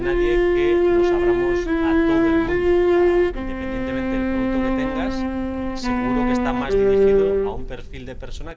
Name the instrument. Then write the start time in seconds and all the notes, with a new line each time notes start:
viola
0.00 F4
1.66 E4
2.48 F4
3.34 C4
5.82 B3
6.68 G3